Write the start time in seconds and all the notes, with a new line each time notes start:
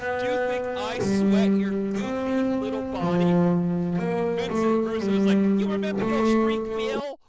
0.00 B3
1.01 G3
2.00 C4
3.00 F3
3.98 A#3
4.49 A3
4.99 G3
6.00 A3